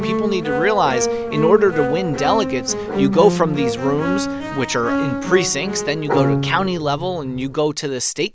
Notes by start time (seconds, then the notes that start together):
0.00 A3
0.43 B3
0.89 A#3
1.30 A3
1.71 B3
2.16 C4
2.68 G#3
2.92 G3
3.13 F3
3.55 A#3
3.76 C4
4.00 C#4
4.40 D#4
4.83 C#4
5.25 F#3
5.67 G#3
6.13 C#3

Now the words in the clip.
People need to realize in order to win delegates, you go from these rooms, which are in precincts, then you go to county level and you go to the state